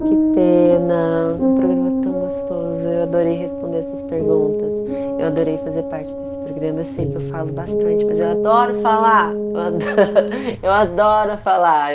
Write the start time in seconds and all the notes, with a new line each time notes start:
0.00 D#4
0.67 C#4
1.39 C4
2.07 C#4
4.18 G#3
4.87 C#4
6.98 C#3
7.66 G#3